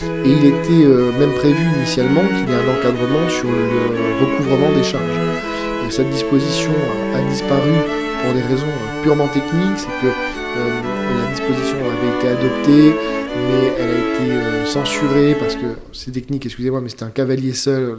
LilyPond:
<<
  \new Staff \with { instrumentName = "violin" } { \time 4/4 \tempo 4 = 122 b'2 dis''4 gis''4 | fis''4 e''4 dis''4 b'4 | cis''4 dis''4 e''2 | cis''2. d''4 |
e''4 fis''2. | g''4 fis''4 e''2 | d''2 cis''4 d''4 | e''4 fis''4 e''2 | }
  \new Staff \with { instrumentName = "violin" } { \time 4/4 gis'2 b'2 | ais'4 gis'4 fis'4 gis'8 fis'8 | e'4 a'4 gis'4 b'4 | a'1~ |
a'1 | b'4 fis'4 b'4 a'8 g'8 | fis'4 e'2 d'4 | a'2 b'4 a'4 | }
  \new Staff \with { instrumentName = "viola" } { \time 4/4 e'2 fis'4 e'8 dis'8 | cis'4 b8 cis'8 dis'4 e'8 dis'8 | cis'4 fis'4 b4 e'4~ | e'2. d'4~ |
d'8 cis'8 d'2.~ | d'2. cis'4 | d'4 b4 a8 cis'8 fis'4 | e'4 d'2 cis'4 | }
  \new Staff \with { instrumentName = "cello" } { \time 4/4 e2 b,4 e4 | fis4 gis8 ais8 b4 gis4 | a8 gis8 fis4 e4 gis4 | a4 e4 g4 fis8 d8 |
a4 d2 d'4 | b4 a4 g4 a4 | b4 gis4 a4 b4 | cis'4 d'4 gis4 a4 | }
>>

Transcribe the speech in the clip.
Et il était euh, même prévu initialement qu'il y ait un encadrement sur le recouvrement des charges. Euh, cette disposition a, disparu pour des raisons purement techniques. C'est que la disposition avait été adoptée, mais elle a été censurée parce que c'est technique, excusez-moi, mais c'est un cavalier seul,